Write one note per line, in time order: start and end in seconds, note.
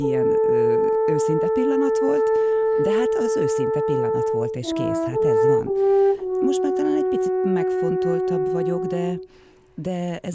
0.00 4.63 A4
4.63 5.12 E4
5.12 5.63 A4
5.65 6.17 G4
6.17 9.28 F#4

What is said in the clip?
ilyen ö, őszinte pillanat volt, de hát az őszinte pillanat volt, és kész, hát ez van. Most már talán egy picit megfontoltabb vagyok, de, de ez